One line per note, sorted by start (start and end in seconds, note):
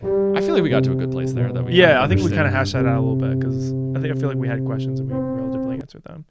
0.02 0.68 G3
0.68 1.35 C3
1.35 2.03 B2
2.08 2.74 G2
2.74 5.10 C3
5.10 5.78 C4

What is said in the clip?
I feel like we got to a good place there. That we yeah, I think we kind of hashed that out a little bit because I think I feel like we had questions and we relatively answered them.